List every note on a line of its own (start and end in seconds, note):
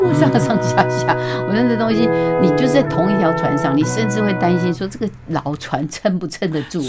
0.00 1.88 B2
0.00 1.92 D#4
0.00 1.90 F#4
0.00 1.89 B4
1.88 2.36 E3
1.88 2.86 B3
1.88 3.81 E4
1.88 2.84 G#4
2.39 2.86 D3
2.85 3.79 C#3
2.85 3.81 E3
2.85 3.80 A4
3.79 4.75 B2
3.79 4.79 F#3
3.79 4.77 D#4
3.79 4.76 B4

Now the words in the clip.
上上下下。我觉得这东西，你就是在同一条船上，你甚至会担心说这个老船撑不撑得住啊？